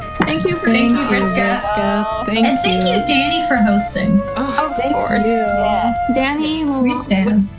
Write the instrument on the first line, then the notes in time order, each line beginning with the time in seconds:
flute
0.00 D#5
2.34 F5
3.92 C#5
4.69 F5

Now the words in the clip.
Thank you for Thank you. Briska. Briska. Thank and thank you. you, Dani, for hosting. Oh, Of course. Yeah. Dani, We well, stand.